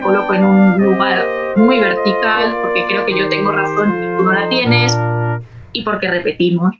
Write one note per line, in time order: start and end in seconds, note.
0.00 0.79 B3
0.00 0.78 D4
0.00 0.77 D5
0.00 0.39 G5
0.40 0.78 F5
0.78 1.14 C4
0.78 1.57 G4
0.78 2.34 C5
0.78 1.55 D#5
1.14 1.53 A#3
1.54 2.31 A3
1.54 3.10 F4
1.54 1.94 F5
1.96 2.33 D#5
2.33 3.08 A#3
2.33 3.88 A#4
2.33 3.10 D5
3.08 3.85 D#3
3.08 3.87 G4
3.08 4.64 C5
3.87 4.63 F3
3.87 4.24 F4
3.87 4.63 A4
4.24 4.63 D#4
4.63 5.41 A#2
4.63 5.40 D4
4.63 5.40 F4
4.63 5.42 A#4